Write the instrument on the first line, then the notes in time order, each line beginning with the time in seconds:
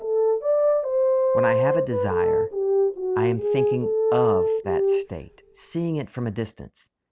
horn
0.00 A4
0.41 D5
0.83 C5
1.89 B4
2.07 A4
2.51 G4
2.95 F#4
3.37 G#4
3.79 A4
4.64 G4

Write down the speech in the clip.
When I have a desire, I am thinking of that state, seeing it from a distance,